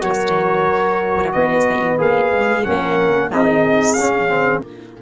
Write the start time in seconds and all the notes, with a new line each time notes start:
0.00 F#3 F#4 A#4 C#5
1.31 B3 B4 D#5
1.97 A#3 G#4 F5
2.31 G#3
2.63 A#3 C#4 A#4 F#5
3.30 C4 D#4 G#4 D#5
3.93 C#4 F5
3.99 C#4
4.28 C4